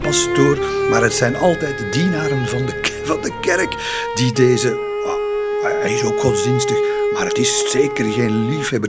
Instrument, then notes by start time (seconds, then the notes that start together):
violin
0.01 F4
0.55 G4
1.08 G#4
3.28 A#4
4.33 G#4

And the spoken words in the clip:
pastoor. Maar het zijn altijd de dienaren van de, van de kerk die deze hij is ook godsdienstig, maar het is zeker geen liefhebber.